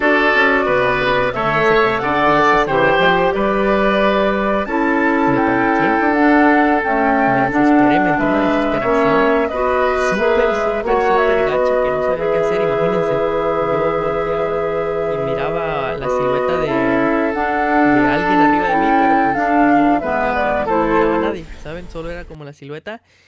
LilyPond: <<
  \new Staff \with { instrumentName = "flute" } { \time 4/4 \tempo 4 = 90 d''2 e''4 fis''4 | g''4 d''2 a''4 | g''4~ g''16 fis''4 g''4 fis''8.~ | fis''16 e''2 dis''4 e''8.~ |
e''16 fis''8 e''8 dis''4 e''4.~ e''16~ | e''1 | dis''4 e''4 fis''4 a''4 | g''4 f''4 e''8 d''8 c''4 | }
  \new Staff \with { instrumentName = "oboe" } { \time 4/4 a'4 b'4 cis''4 d''4 | c''4 b'2 a'4~ | a'1~ | a'16 b'4 cis''4 b'4.~ b'16~ |
b'16 cis''4 b'2~ b'8.~ | b'1~ | b'4 a'2.~ | a'2 b'4 a'4 | }
  \new Staff \with { instrumentName = "clarinet" } { \time 4/4 fis'2 a'2 | g'2. e'4~ | e'4~ e'16 d'4 a4 d'8.~ | d'4~ d'16 cis'4 fis'4 gis'8.~ |
gis'16 fis'2 gis'4.~ gis'16~ | gis'1 | fis'4 e'4 d'2 | e'4 d'4 b4 e'4 | }
  \new Staff \with { instrumentName = "bassoon" } { \time 4/4 d'8 cis'8 b4 a4 d4 | e8 f8 g2 cis'4~ | cis'4 d'4~ d'16 cis'4 d'8.~ | d'16 gis4 ais4 b4 ais8 gis16~ |
gis16 ais4 b4 e4.~ e16~ | e1 | b4 cis'4 d'2 | cis'4 d'4 gis4 a4 | }
>>